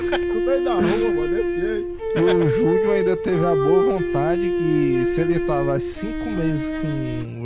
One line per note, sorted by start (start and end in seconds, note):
0.00 1.97 F4
1.99 3.31 A4
3.31 3.96 G4
3.96 5.94 F4
5.94 7.25 D#4